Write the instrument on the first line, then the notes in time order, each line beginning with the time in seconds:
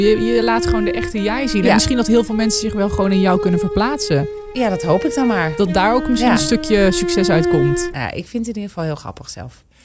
viola
0.00 F4
1.14 D#4
2.29 G#4
4.55 A#4
5.66 D#4
6.78 F4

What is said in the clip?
Je, je laat gewoon de echte jij zien. En misschien dat heel veel mensen zich wel gewoon in jou kunnen verplaatsen. Ja, dat hoop ik dan maar. Dat daar ook misschien Ja. een stukje succes uitkomt. Ja, ik vind het in ieder geval heel grappig zelf.